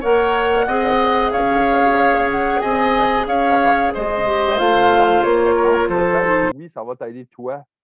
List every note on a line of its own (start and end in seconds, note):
0.00 0.66 A#3
0.00 0.67 A#4
0.00 0.65 C#5
0.00 1.31 F#5
0.66 1.32 C4
0.66 4.25 G#4
0.66 1.32 D#5
1.31 2.63 C#4
1.31 2.60 C#5
1.31 2.29 F5
2.31 2.60 F#5
2.60 3.26 C4
2.60 3.26 D#5
2.60 3.25 G#5
3.26 3.91 C#4
3.26 3.93 C#5
3.26 3.92 F5
3.93 4.59 G#3
3.93 5.55 C5
3.93 4.58 D#5
4.25 4.58 G4
4.58 5.24 A3
4.58 6.21 F4
4.58 5.23 F5
5.23 5.88 A#3
5.23 5.88 C#5
5.55 5.88 A#4
5.88 6.52 F3
5.88 6.52 A4
5.88 6.52 C5
6.22 6.52 D#4